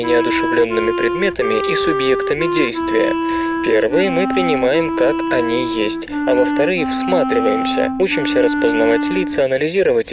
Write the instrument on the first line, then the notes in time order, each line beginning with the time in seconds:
clarinet
0.01 E4
0.67 F4
1.38 G4
2.36 F4
2.71 E4
3.87 D4
4.02 C4
4.69 E4
6.08 D4
6.73 C4
8.07 D4